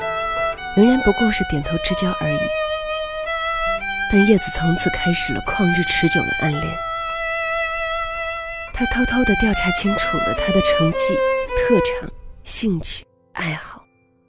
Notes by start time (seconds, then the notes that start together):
0.00 E5
0.57 F#5
1.63 D#5
3.26 E5
3.80 G5
4.37 F#5
5.45 G5
6.53 E5
8.75 G5
9.52 F5
9.85 E5
10.37 D5
10.92 C5
11.48 B4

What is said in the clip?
仍然不过是点头之交而已。但叶子从此开始了旷日持久的暗恋。他偷偷的调查清楚了他的成绩、特长、兴趣、爱好，